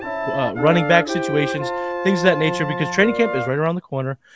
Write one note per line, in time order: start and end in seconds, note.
0.00 0.54 C#4
0.00 0.54 E4
0.00 0.56 E5
0.00 0.51 A5
0.54 1.05 D4
0.54 1.07 A4
0.54 1.06 D5
0.54 1.06 F5
1.05 1.57 E4
1.05 1.57 G4
1.05 2.99 C5
1.05 1.59 G5
1.57 3.49 F4
1.57 2.45 F4
1.57 2.99 A5
2.45 2.96 F3
2.98 3.49 A#3
2.98 3.50 D5
2.98 3.50 F5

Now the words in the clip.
uh, running back situations, things of that nature, because training camp is right around the corner.